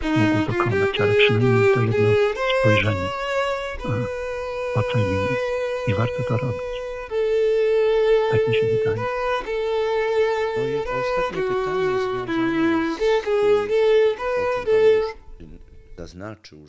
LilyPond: \new Staff \with { instrumentName = "violin" } { \time 4/4 \tempo 4 = 127 dis'4 f'8 g'8 gis'4 g'4 | gis'4 c''4 cis''2 | b'1~ | b'2. a'4~ |
a'2. b'4 | a'2. b'4 | fis'2 e'4. a'8 | gis'4 a'4 b'4 a'4 | }